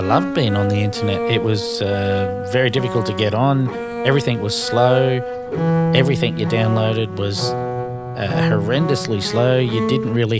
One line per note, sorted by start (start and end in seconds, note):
0.00 0.46 C#4
0.47 0.93 B3
0.93 1.84 A#3
1.84 2.74 B3
2.74 3.67 F#3
3.71 4.61 A#3
4.61 5.53 B3
5.55 6.46 E3
6.46 7.38 F#3
7.38 8.29 B2
8.29 8.75 E3
8.77 9.23 F#3
9.23 9.69 G#3
9.70 10.16 A3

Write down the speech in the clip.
loved being on the internet. It was uh, very difficult to get on. Everything was slow. Everything you downloaded was uh, horrendously slow. You didn't really